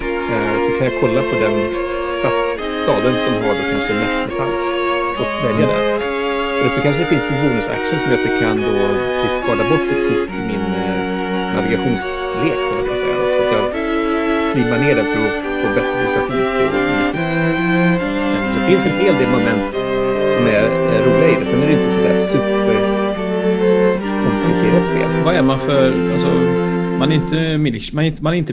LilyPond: <<
  \new Staff \with { instrumentName = "violin" } { \time 4/4 \tempo 4 = 70 ais'4 c''4 cis''4 dis''4 | f''4 cis''4 dis''4 f''4~ | f''4 fis''4 gis''2 | fis''2. d''4 |
e''4 fis''4 g''4 e''8 f''8 | g''4 f''2 dis''4 | c''4 d''2~ d''8 c''8 | ais'2 a'2 | }
  \new Staff \with { instrumentName = "violin" } { \time 4/4 f'4 c''4. ais'8 gis'4~ | gis'4 ais'8 cis''4 c''8 cis''4 | ais'2 dis''4 cis''8 gis'8 | ais'2 cis''4 b'4 |
a'2 g'2 | c''2 b'4 c''4 | g'4 a'4 g'4 a'4 | g'2 f'2 | }
  \new Staff \with { instrumentName = "viola" } { \time 4/4 cis'4 f'2 dis'4 | cis'8 dis'8 f'4 gis'2~ | gis'4 fis'2 f'4 | cis'2 fis'2 |
e'4 d'2 c'8 d'8 | e'4 d'8 c'8 d'4 g4 | c'2 ais4 a4 | d'4 c'2. | }
  \new Staff \with { instrumentName = "cello" } { \time 4/4 ais4 a4 ais4 c'4 | cis'8 c'8 ais4 gis4 cis'4 | d'4 dis'4 b4 cis'4 | fis2 ais4 b4 |
cis'4 d'4 b4 c'4 | e8 f8 g2 c8 d8 | e4 fis4 g4 fis4 | g8 f8 e8 c8 f2 | }
>>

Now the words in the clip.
eh, så kan jag kolla på den stadsstaden som har då kanske mest metall och välja Mm. där. Eller så kanske det finns en bonusaction som gör att jag kan då diskarda bort ett kort i min eh, navigationslek, höll jag på att säga då. Så att jag slimmar ner den för att få bättre rotation på mina kort. Så det finns en Okej. hel del moment som är, är roliga i det. Sen är det inte så där super komplicerat spel. Vad är man för, alltså, man är inte, man är inte, man är inte